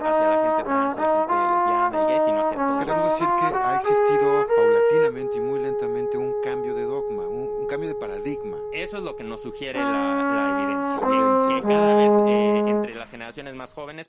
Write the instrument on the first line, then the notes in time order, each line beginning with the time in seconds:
trombone
0.00 D#4
0.64 C#4
0.97 D#4
1.28 F4
1.91 D#4
2.55 C#4
2.88 D#4
3.19 F4
3.53 F#4
3.84 G#4
4.48 A#4
5.12 G#4
9.73 C#4
11.03 C4
11.62 G#3